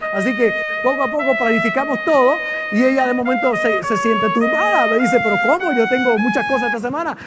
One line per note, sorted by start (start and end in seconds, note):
0.01 1.18 D#5
1.18 1.76 E5
1.76 3.24 D#5
3.25 3.52 F5
3.52 3.81 D#5
3.82 4.40 C#5
4.40 4.99 D#5
4.99 5.57 F5
5.59 6.17 F#5
6.17 6.76 G#5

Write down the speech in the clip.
Así que poco a poco planificamos todo y ella de momento se, se siente turbada, me dice, pero ¿cómo? Yo tengo muchas cosas esta semana.